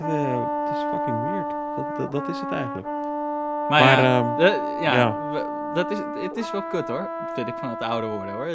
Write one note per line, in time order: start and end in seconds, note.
0.00 2.12 D4
2.13 2.82 C#4
2.82 6.35 D4
6.39 8.49 E4